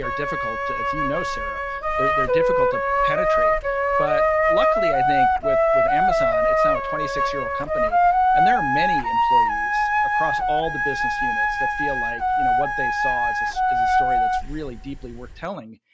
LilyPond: \new Staff \with { instrumentName = "flute" } { \time 4/4 \tempo 4 = 133 cis''1 | dis''4 b'4 cis''4 dis''4 | cis''4 dis''4. e''8 fis''4 | e''4 fis''8 e''8 dis''4 cis''4~ |
cis''4 dis''8 f''8 fis''4 gis''4 | ais''4 gis''2 fis''8 gis''8~ | gis''2. fis''4 | gis''2 fis''2 | }